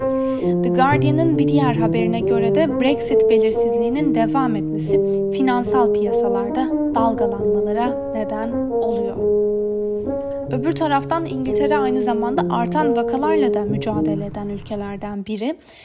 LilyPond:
\new Staff \with { instrumentName = "tuba" } { \time 4/4 \tempo 4 = 136 c'4 f4 c4 d4 | e8 f8 g4 c'8 ais8 a4 | ais4 dis2 g4~ | g8. gis4 ais4 dis'8 d'8 c'16~ |
c'16 ais8 gis4 cis'4. c'8 ais16~ | ais8. gis2 cis'4 cis16~ | cis2 gis2 | f4 ais4 gis4 cis8 dis8 | }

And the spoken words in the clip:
The Guardian'ın bir diğer haberine göre de Brexit belirsizliğinin devam etmesi finansal piyasalarda dalgalanmalara neden oluyor. Öbür taraftan İngiltere aynı zamanda artan vakalarla da mücadele eden ülkelerden biri.